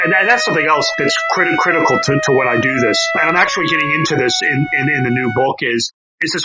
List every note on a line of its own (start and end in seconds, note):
0.01 0.69 D#5
0.72 1.36 E5
1.36 1.69 F#5
1.69 2.03 E5
2.05 2.73 D#5
2.73 3.39 E5
3.39 4.07 C#5
4.10 5.46 F#5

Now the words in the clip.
And, and that's something else that's crit- critical to, to when I do this. And I'm actually getting into this in, in, in the new book is is this